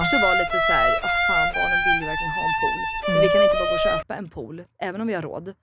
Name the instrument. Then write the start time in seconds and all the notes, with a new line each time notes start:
violin
0.00 F5
0.50 E5
1.02 F5
1.53 G5
2.01 A5
3.02 D5
3.52 D#5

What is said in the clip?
också vara lite så här, ah, fan barnen vill ju verkligen ha en pool. Men Mm. vi kan inte bara gå och köpa en pool, även om vi har råd.